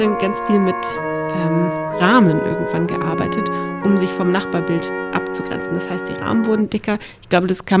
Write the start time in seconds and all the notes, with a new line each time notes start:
0.00 A#3 F4 A#4 C#5
0.94 D#3 D#4
1.90 G#3 G#4 B4
2.38 F#3
2.87 F3 C#4 C#5
3.79 F#3 F#4 A#4